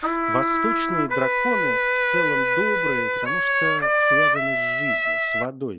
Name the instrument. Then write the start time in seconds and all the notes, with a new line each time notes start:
trumpet
0.02 E4
1.09 B4
3.25 C#5
3.81 D5
4.35 E5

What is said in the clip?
Восточные драконы в целом добрые, потому что связаны с жизнью, с водой.